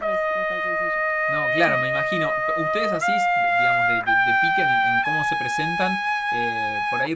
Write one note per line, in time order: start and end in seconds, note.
0.00 3.00 D#5
3.00 4.02 F5
4.06 5.03 G5
5.03 7.06 G#5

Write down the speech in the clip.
no es, no es tan sencillo. No, claro, me imagino. Ustedes así, digamos, de, pique en, cómo se presentan. Eh, por ahí